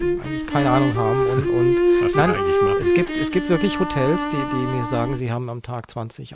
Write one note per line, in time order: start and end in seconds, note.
0.00 0.21 F4
0.24 0.48 D#4
0.50 0.94 D4
0.94 1.41 G4
1.43 2.13 F4
2.13 2.24 G4
2.24 2.35 G#4
2.35 2.82 G4
2.82 3.05 F4
3.08 3.30 D#4
3.30 5.19 D4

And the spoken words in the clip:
eigentlich keine Ahnung haben und, und Was nein, sie eigentlich machen. es gibt, es gibt wirklich Hotels, die, die mir sagen, sie haben am Tag 20